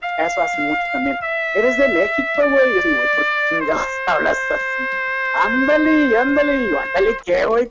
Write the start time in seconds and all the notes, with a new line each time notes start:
0.02 F5
1.21 E5
2.41 D5
3.60 C5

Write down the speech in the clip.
eso hace mucho también. ¿Eres de México, güey? Y yo digo, güey, ¿por qué chingados hablas así? Ándale, ándale, y yo, ándale, ¿qué, güey?